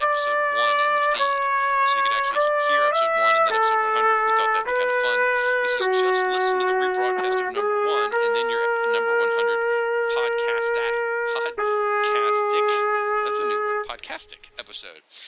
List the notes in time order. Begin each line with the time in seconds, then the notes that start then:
0.00 D5
1.17 C#5
2.34 D5
2.92 E5
3.50 A4
4.66 B4
5.80 F#4
7.56 G#4
8.11 A#4
11.57 G#4